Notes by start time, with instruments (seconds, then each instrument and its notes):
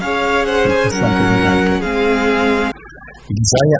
0.00 cello C#4, viola G#4, violin C#5 F5
0.45 violin C5 F#5
0.68 violin G#5
0.89 cello F#3, viola C#4, violin A#4 F#5
1.79 cello G#3, viola C4, violin G#4 F5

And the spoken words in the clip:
Interessanter Gedanke. Jesaja